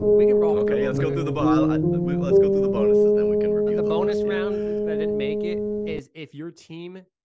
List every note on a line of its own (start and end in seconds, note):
0.00 0.92 G#3
0.92 1.38 C#3
1.39 1.81 D#3
1.81 2.27 F3
2.29 2.74 G3
2.74 5.97 G#3